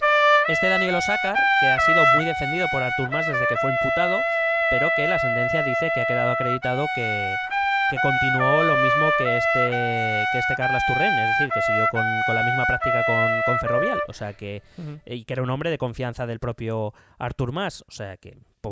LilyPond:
\new Staff \with { instrumentName = "trumpet" } { \time 4/4 \tempo 4 = 136 d''4 e''4 fis''4 g''4 | e''4 fis''2 e''8 d''8 | e''1~ | e''2. fis''4~ |
fis''4 g''4 fis''4 d''4~ | d''4 e''4 fis''2 | g''2 e''4 fis''4~ | fis''4 e''2 d''4 | }